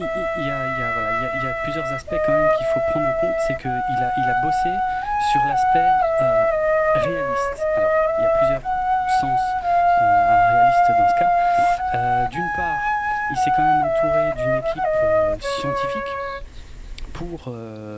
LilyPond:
\new Staff \with { instrumentName = "flute" } { \time 4/4 \tempo 4 = 117 e''1 | dis''4 e''2 fis''4~ | fis''4.~ fis''16 gis''4 fis''4 e''16~ | e''8. dis''4 cis''4 dis''4 e''16~ |
e''8. fis''2 f''4~ f''16~ | f''2. fis''4 | gis''2 fis''4 e''4 | dis''8 e''16 fis''16 dis''4 cis''2 | }